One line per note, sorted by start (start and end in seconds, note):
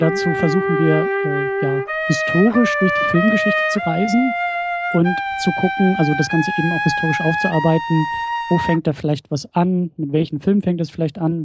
0.00 1.87 G4
1.87 2.49 D#5
2.53 3.14 D5
3.14 3.76 D#5
3.77 5.02 F5
5.03 6.28 G5
6.28 7.51 G#5
7.51 8.76 A#5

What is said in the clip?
dazu versuchen wir äh, ja historisch durch die Filmgeschichte zu reisen und zu gucken, also das Ganze eben auch historisch aufzuarbeiten, wo fängt da vielleicht was an, mit welchen Film fängt das vielleicht an.